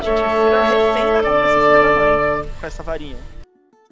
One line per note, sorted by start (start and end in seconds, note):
0.00 1.24 A3
0.00 2.42 A4
0.00 1.23 C#5
0.00 1.20 E5
1.22 2.44 D3
1.22 2.42 D5
1.22 2.43 D5